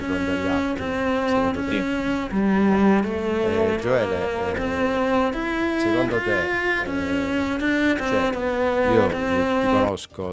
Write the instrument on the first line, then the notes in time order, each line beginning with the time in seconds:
cello
0.00 C#4
0.79 C4
1.54 C#4
2.31 G3
3.03 A3
3.79 A#3
4.57 C4
5.33 E4
6.11 F4
6.86 C#4
7.59 D4
7.99 C4
8.33 B3
9.12 C4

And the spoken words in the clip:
fronte agli altri, secondo te? Sì. Bravo. Eh, Gioele, eh, secondo te, eh, cioè, io eh, ti conosco